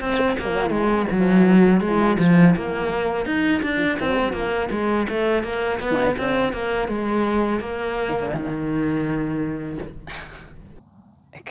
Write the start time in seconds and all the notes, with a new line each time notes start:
0.00 C4
0.38 A#3
0.70 G#3
1.11 F#3
1.80 G#3
2.19 F3
2.56 A#3
3.25 D#4
3.62 D4
3.99 C4
4.32 A#3
4.70 G#3
5.08 A3
5.43 A#3
5.80 B3
6.17 C4
6.53 A#3
6.87 G#3
7.60 A#3
8.33 D#3